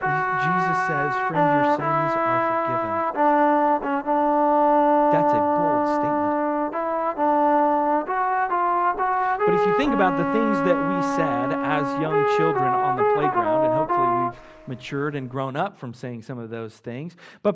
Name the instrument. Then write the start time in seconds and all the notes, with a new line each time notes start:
trombone
0.01 F#4
1.34 D4
1.79 E4
3.14 D4
3.83 C#4
4.04 D4
6.72 E4
7.16 D4
8.07 F#4
8.50 F4
8.98 F#4
9.39 G#4
9.85 C#4
12.10 G#4
12.55 F#4
12.97 G#4
13.21 F#4
13.33 F4
13.43 D#4
13.88 F4